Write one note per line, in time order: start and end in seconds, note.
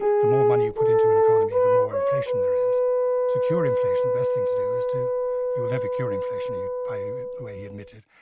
0.00 0.72 G#4
0.76 1.51 A4
1.51 1.89 B4
1.90 2.25 C#5
2.25 7.95 B4